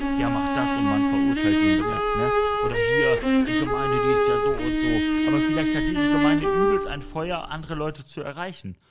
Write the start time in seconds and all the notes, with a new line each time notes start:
0.00 C#4
1.36 D#4
1.80 G#4
2.73 A#4
3.22 C4
3.46 D#4
3.65 G#4
4.58 D#4
5.94 D4
6.42 G4